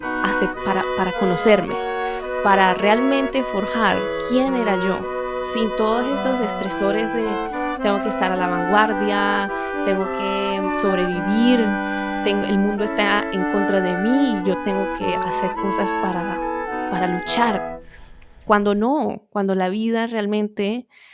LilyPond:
<<
  \new Staff \with { instrumentName = "flute" } { \time 4/4 \tempo 4 = 108 b'4 dis''4 f''4 fis''4 | dis''4 e''4 dis''4 cis''4~ | cis''4 dis''2 e''4 | g''4 fis''4 e''4 fis''4 |
g''2 a''4. g''8~ | g''2. e''4 | fis''2 gis''4 a''4 | b''8 a''8 gis''4 fis''4 e''4 | }
  \new Staff \with { instrumentName = "oboe" } { \time 4/4 fis'4 b'2 cis''4 | b'4 cis''4 b'2 | ais'4 b'2.~ | b'4 c''8 d''8 c''8 b'8 a'4 |
g'8 a'8 b'4 e''4 d''4 | b'2. a'4~ | a'2 b'4 a'8 b'8 | cis''4 b'8 a'4 gis'4. | }
  \new Staff \with { instrumentName = "clarinet" } { \time 4/4 dis'4 fis'4 gis'4 fis'4~ | fis'2. gis'4 | fis'2. b4 | e'4. d'8 c'4 d'4~ |
d'4 g'2 fis'4 | d'2. e'4 | d'2~ d'8 e'8 fis'4 | e'2 dis'4 b4 | }
  \new Staff \with { instrumentName = "bassoon" } { \time 4/4 b,4 b4 ais8 gis8 ais4 | b4 ais4 b4 e4 | fis4 b4. a8 g8 fis8 | e4 a8 b8 c'2 |
b4 e'8 d'8 c'4 d'4 | g2. cis'4 | d'2 b4 fis8 gis8 | a4 b4 b,4 e4 | }
>>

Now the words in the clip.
para, para conocerme, para realmente forjar quién era yo, sin todos esos estresores de tengo que estar a la vanguardia, tengo que sobrevivir, tengo, el mundo está en contra de mí y yo tengo que hacer cosas para, para luchar. Cuando no, cuando la vida realmente